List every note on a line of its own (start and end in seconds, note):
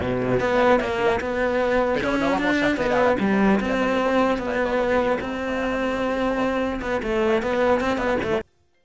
0.00 0.39 B2
0.39 0.79 B3
0.80 1.20 A#3
1.20 2.00 B3
2.02 2.38 C#4
2.38 2.77 D4
2.77 3.17 B3
3.19 3.59 G3
3.60 4.38 C4
4.38 5.18 B3
5.20 6.80 C4
6.81 7.01 B3
7.02 7.42 A3
7.42 7.80 B3
7.80 7.97 C4
7.97 8.17 B3
8.23 8.41 A3